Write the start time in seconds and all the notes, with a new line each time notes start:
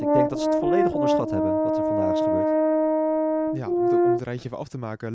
0.00 D4
0.32 D#4
0.61 F4
0.92 D4
1.21 D#4
3.65 F4